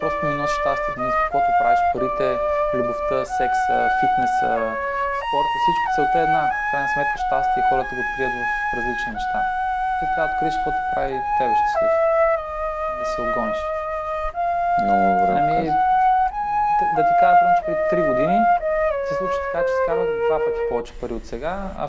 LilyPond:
\new Staff \with { instrumentName = "flute" } { \time 4/4 \tempo 4 = 92 d''4. dis''8 f''4 d''4~ | d''4 fis''2 cis''4 | ais''4 fis''4 gis''4 fis''4 | gis''2 fis''2~ |
fis''4 gis''4 e''4 dis''4~ | dis''2 f''2 | fis''4 gis''4 f''4 dis''4 | f''8 dis''8 cis''4 c''8 ais'4. | }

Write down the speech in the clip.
просто ми носи щастие. Каквото правиш, парите, любовта, секса, фитнеса, спорта, всичко целта е една. В крайна сметка щастие и хората го открият в различни неща. Ти трябва да откриеш каквото прави тебе щастлив. Да си огониш. Много добре Ами, да, да ти кажа, примерно, че преди 3 години се случи така, че изкарвах два пъти повече пари от сега, а